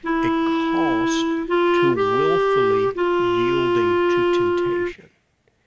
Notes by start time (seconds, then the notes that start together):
0.03 E4
1.48 F4
1.95 G4
2.94 F4